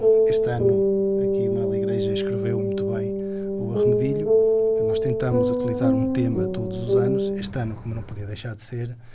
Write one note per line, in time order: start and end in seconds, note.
0.00 0.53 A3
0.59 3.72 G3
3.72 4.25 G#3
4.25 5.30 A3
5.30 5.80 B3
5.80 6.33 C4
6.34 6.87 F#3
6.87 7.40 G3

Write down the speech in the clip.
este ano aqui o Manuel Igreja escreveu muito bem o Arremedilho, nós tentamos utilizar um tema todos os anos. Este ano, como não podia deixar de ser,